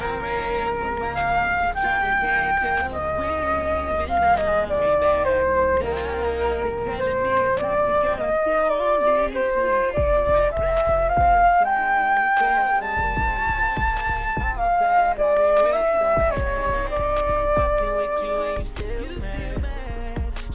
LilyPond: \new Staff \with { instrumentName = "flute" } { \time 4/4 \tempo 4 = 103 ais'2 f''4 g''4~ | g''4 dis''2 f''8 dis''8 | d''4 c''4 ais'2 | c''4 d''4 dis''4 d''4 |
c''4 d''4 e''4 f''4 | g''2 a''2~ | a''4 f''4 d''4 e''4 | cis''4 d''2. | }